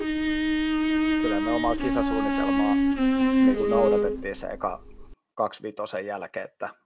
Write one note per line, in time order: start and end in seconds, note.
0.00 1.76 D#4
1.79 2.96 C#4
2.96 3.53 C4
3.53 4.12 G#3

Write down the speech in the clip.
kyllä me omaa kisasuunnitelmaa niin kuin noudatettiin se eka kaksi vitosen jälkeen, että